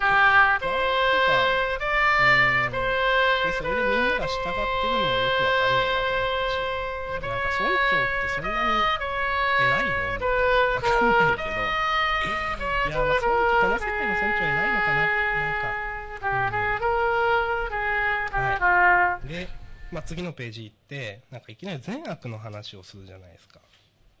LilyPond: \new Staff \with { instrumentName = "oboe" } { \time 4/4 \tempo 4 = 100 g'4 c''2 d''4~ | d''8 c''4. b'4 c''4~ | c''1 | cis''2 dis''4 cis''4~ |
cis''4 b'4 ais'4 dis''4~ | dis''4 cis''8 b'8 ais'4 gis'4~ | gis'2. g'8 gis'8 | ais'4. gis'4 g'8 f'4 | }